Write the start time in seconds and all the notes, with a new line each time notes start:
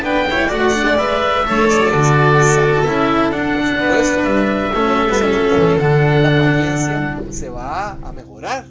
0.00 B3 D4 B4 G5
0.29 E4 C#5
0.48 A3 F#4 D5 F#5
0.73 D4
0.97 G#3 B4 E5
1.45 A3 A4 C#5
1.68 D5
1.90 D3 F#4 A4
2.83 C#4 E4 E5
3.30 D4 F#5
3.78 B3 B4
4.23 G3 E5
4.72 A3 C#4 A4
5.08 G3 B3
5.21 C#4
5.32 F#3
5.56 E3
5.77 D3 D4 F#5